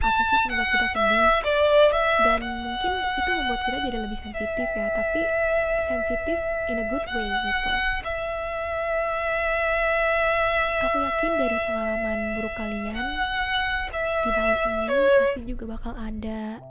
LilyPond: \new Staff \with { instrumentName = "violin" } { \time 4/4 \tempo 4 = 125 a''4 fis''4 e''4 d''4 | e''4 fis''2.~ | fis''4 e''2.~ | e''2~ e''8. fis''4~ fis''16~ |
fis''8. e''2.~ e''16~ | e''1~ | e''2. fis''4~ | fis''4 e''2 cis''4 | }